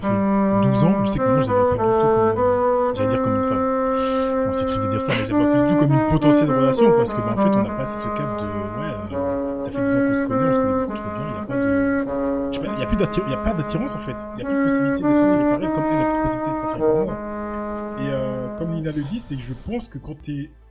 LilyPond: \new Staff \with { instrumentName = "bassoon" } { \time 4/4 \tempo 4 = 102 g2 c'8 b8 a4 | b4 c'2.~ | c'4 d'4 dis'8 d'8 c'8 ais8 | gis8 g8 gis2~ gis8 cis8~ |
cis8 cis'4 c'4 gis4 cis'8~ | cis'8 cis4 gis2~ gis8~ | gis8 cis'4 d'4 dis'4.~ | dis'8 dis8 gis2. | }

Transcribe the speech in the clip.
fait 12 ans, je sais que maintenant je la vois plus du tout comme... euh, J'allais dire comme une femme. Non, c'est triste de dire ça, mais je la vois plus du tout comme une potentielle relation, parce que bah en fait on a passé ce cap de... Ouais, euh, ça fait 10 ans qu'on se connaît, on se connaît beaucoup trop bien, il n'y a pas de... Il y a plus y a pas d'attirance en fait. Il y a plus de possibilité d'être attiré par elle, comme elle n'a plus de possibilité d'être attirée par moi. Et euh, comme Nina le dit, c'est que je pense que quand, t'es-